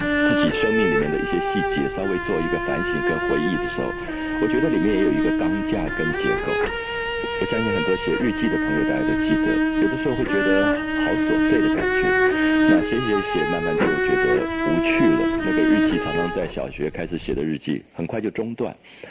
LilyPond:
\new Staff \with { instrumentName = "cello" } { \time 4/4 \tempo 4 = 117 d'4 a'4 g'2 | f'1 | dis'2.~ dis'8 f'8 | g'8 gis'8 ais'2. |
dis'1 | d'4 dis'2 fis'4 | dis'4 gis'2 fis'4 | e'2 dis'4 gis'4 | }